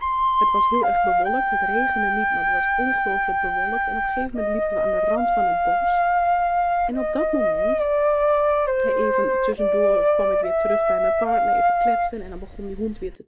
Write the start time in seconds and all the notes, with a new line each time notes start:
0.00 C6
0.83 F5
1.24 G5
4.34 D#5
5.17 F5
6.93 D#5
7.79 D5
8.66 C5
9.57 D5
10.42 E5
11.25 F5